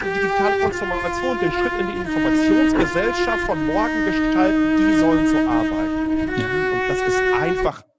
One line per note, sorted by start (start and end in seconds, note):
0.01 0.70 G4
0.71 2.05 F4
2.05 2.75 D#4
2.82 3.49 F4
3.49 6.27 D#4
6.27 7.66 F#4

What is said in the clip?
die digitale Transformation, den Schritt in die Informationsgesellschaft von morgen gestalten, die sollen so arbeiten. Ja. Und das ist einfach